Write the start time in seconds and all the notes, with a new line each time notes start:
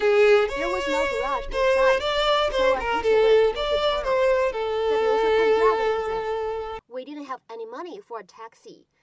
0.00 G#4
0.48 C#5
1.52 C5
1.99 D5
2.51 C5
2.79 A#4
3.03 A4
3.55 D5
4.03 C5
4.52 A4